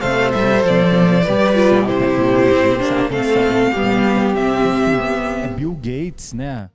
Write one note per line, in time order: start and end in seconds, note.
0.00 0.33 A3
0.00 1.24 A4
0.00 1.24 C5
0.00 0.31 F5
0.31 0.63 G3
0.31 0.62 E5
0.63 1.25 F3
0.63 1.87 D5
1.24 1.87 G3
1.24 1.54 G4
1.24 1.85 B4
1.54 1.85 F4
1.85 2.49 C3
1.85 2.78 E4
1.85 3.08 G4
1.85 3.11 C5
2.49 2.80 C4
2.78 3.10 A#3
2.78 3.09 D4
3.10 3.71 A3
3.10 3.74 C4
3.10 3.71 A4
3.10 4.34 F5
3.71 4.35 G3
3.71 4.34 B3
3.71 5.57 G4
4.34 5.58 C3
4.34 4.96 C4
4.34 5.58 E5
4.97 5.59 B3